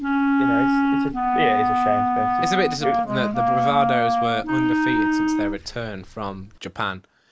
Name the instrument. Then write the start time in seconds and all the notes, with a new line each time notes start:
clarinet
0.00 C#4
1.12 B3
2.79 A#3
3.05 G#3
3.33 A#3
4.44 D#4